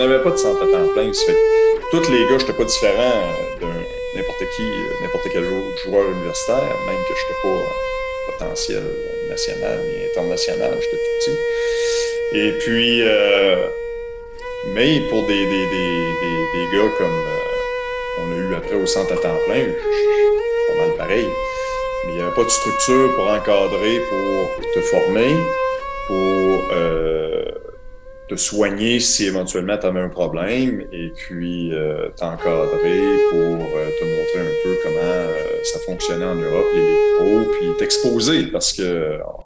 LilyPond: \new Staff \with { instrumentName = "viola" } { \time 4/4 \tempo 4 = 50 g'4 a'8 b'8 c''4 b'4~ | b'4 c''2 ais'4~ | ais'1 | b'2.~ b'8 ais'8~ |
ais'8 gis'8 ais'8 c''4 cis''4 c''8~ | c''8 ais'8 c''8 cis''4 c''4.~ | c''2. gis'4 | ais'2 gis'2 | }